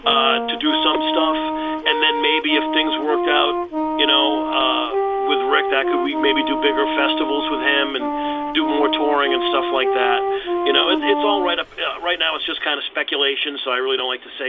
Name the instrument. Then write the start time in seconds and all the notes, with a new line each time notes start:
saxophone
0.00 A#3
0.62 D#4
1.82 A#4
2.44 D#4
3.04 F4
3.68 D#4
4.88 G4
5.79 F4
6.08 D#4
7.95 D4
8.56 D#4
9.20 F4
9.78 G4
10.41 F4
10.86 D#4
10.98 D4